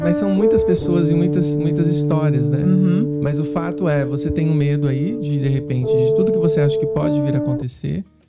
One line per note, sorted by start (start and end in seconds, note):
0.00 0.39 D4
0.39 0.79 A3
0.81 5.81 D3
5.82 6.98 A3
6.98 7.58 D4